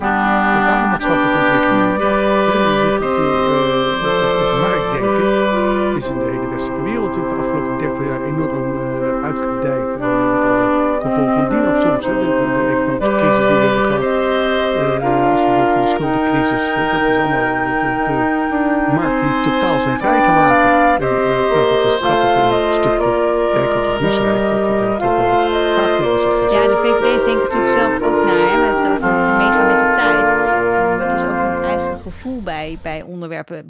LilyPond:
<<
  \new Staff \with { instrumentName = "flute" } { \time 4/4 \tempo 4 = 60 g'4 d''2 dis''8 d''8~ | d''2 c''2~ | c''2 d''4 dis''8 d''8 | c''4 d''4 dis''4 f''4 |
g''2. gis''4 | g''8 f''8 dis''4 f''8 dis''8 d''4 | dis''4 f''8 dis''8 d''4 c''4 | ais'8 g'8 a'4 ais'4 c''4 | }
  \new Staff \with { instrumentName = "oboe" } { \time 4/4 d'4 g'4 b'4 c''4~ | c''4 b'4 g'2~ | g'1~ | g'4 b'4 c''4 ais'4~ |
ais'2. c''4 | d''4 c''2 ais'4~ | ais'4 c''4. ais'4 a'8 | ais'4 f'2. | }
  \new Staff \with { instrumentName = "clarinet" } { \time 4/4 b4 d'4 g'2 | a'4 g'8 f'8 e'2~ | e'2 d'4 c'8 d'8 | dis'4 g'2 f'4 |
dis'1 | d'4 g'4 f'2 | g'4 f'4. g'16 gis'16 g'8 f'16 dis'16 | f'8 dis'16 d'16 c'4 ais2 | }
  \new Staff \with { instrumentName = "bassoon" } { \time 4/4 g4 b4 g4 c'4 | f4 g4 c2~ | c4 c'4 b4 c'4 | c4 g4 c'4 d'4 |
dis'4 dis4 dis'8 d'8 c'4 | b4 c'8 ais8 a4 ais8 gis8 | g4 a4 ais4 dis8 c8 | d8 dis8 f8 dis8 d8 ais,8 f,4 | }
>>